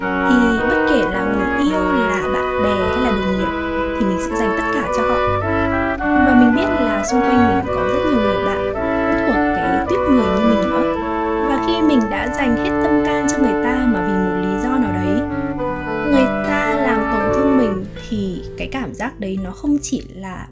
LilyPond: <<
  \new Staff \with { instrumentName = "flute" } { \time 4/4 \tempo 4 = 108 ais'4 b'4 cis''2 | dis''4.~ dis''16 b'2 cis''16~ | cis''8. d''4 e''4 fis''4 e''16~ | e''8. fis''4 d''2 e''16~ |
e''8. fis''4 d''2 cis''16~ | cis''4.~ cis''16 fis''2~ fis''16~ | fis''1~ | fis''4 e''4. d''4. | }
  \new Staff \with { instrumentName = "oboe" } { \time 4/4 fis'2~ fis'8 gis'8 ais'4 | b'2.~ b'8. a'16~ | a'8. b'4 a'8 g'8 fis'4 b'16~ | b'8. cis''4 b'2 a'16~ |
a'4.~ a'16 b'2 a'16~ | a'1~ | a'1 | b'2 a'2 | }
  \new Staff \with { instrumentName = "clarinet" } { \time 4/4 cis'4 dis'4 cis'4 fis'4~ | fis'2 e'2~ | e'8. fis'4 e'4 d'4~ d'16~ | d'8. cis'4 fis'4 g'4 e'16~ |
e'8. d'8 e'8 fis'4 e'4~ e'16~ | e'4.~ e'16 d'2~ d'16~ | d'1~ | d'2 cis'4 fis'4 | }
  \new Staff \with { instrumentName = "bassoon" } { \time 4/4 fis4 dis4 ais,4 fis4 | b4 a8. gis2 a16~ | a8. b4 cis'4 d'4 gis16~ | gis8. ais4 b2 cis'16~ |
cis'8. d'8 cis'8 b8 a8 g8 e8 a16~ | a8. a,4 d2~ d16~ | d2. d'8 cis'8 | b8 a8 g4 a4 d4 | }
>>